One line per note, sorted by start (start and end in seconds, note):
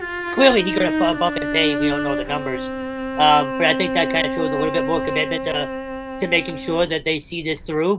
0.00 0.57 F4
0.57 1.12 D#4
1.12 2.25 D4
2.26 6.79 C4